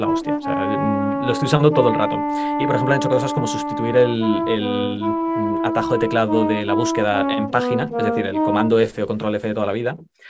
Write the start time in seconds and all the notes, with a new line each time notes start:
0.00 E4
0.22 D4
0.39 C#4
1.67 D4
4.17 E4
4.58 B3
4.97 E4
6.23 D#4
6.63 E4
7.08 C#4
7.49 B3
7.88 A#3
8.30 D#4